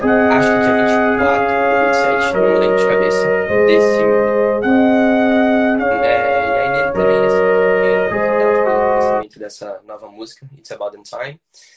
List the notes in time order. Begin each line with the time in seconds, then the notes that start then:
0.00 C4 G#4 D#5 F#5
1.17 C#4 C#5 F5
2.33 F#3 A#4 D#5
3.48 G#3 G#4 C5
4.62 C4 D#5 F#5
5.78 C#4 C#5 F5
6.94 F#3 A#4 D#5
8.10 G#3 G#4 C5
8.65 F#4